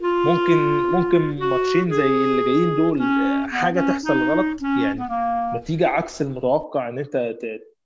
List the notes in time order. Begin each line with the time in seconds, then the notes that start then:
0.00 F4
1.37 F#4
1.87 G#4
2.95 C#4
3.50 B3
3.72 C#4
4.02 D#4
4.59 C#4
4.96 B3
5.07 A#3